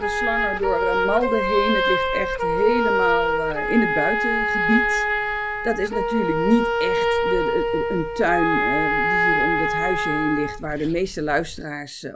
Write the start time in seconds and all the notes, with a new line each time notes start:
0.00 G#4
0.61 A#4
1.21 C5
2.38 A#4
3.54 G#4
5.91 A#4
8.26 G#4